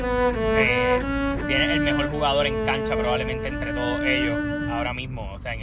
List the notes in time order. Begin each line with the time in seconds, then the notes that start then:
0.00 B3
0.34 A3
0.66 B3
1.01 C#4
1.40 D4
2.11 A3
3.48 D4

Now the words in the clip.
Eh, tiene el mejor jugador en cancha probablemente entre todos ellos ahora mismo, o sea, en